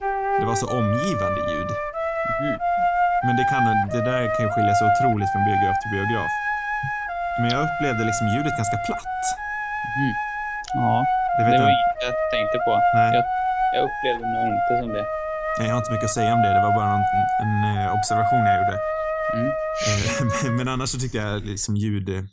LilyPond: \new Staff \with { instrumentName = "flute" } { \time 4/4 \tempo 4 = 93 g'4 d''2 e''4 | f''4 g''4 dis''4 f''4 | g''4 gis''2 f''4~ | f''2 fis''8 gis''4.~ |
gis''8 fis''4 f''4 dis''4 f''8~ | f''8 fis''4 gis''8 fis''8 f''8 dis''4~ | dis''4 f''4 fis''4 gis''8 fis''8 | f''4 dis''2 cis''4 | }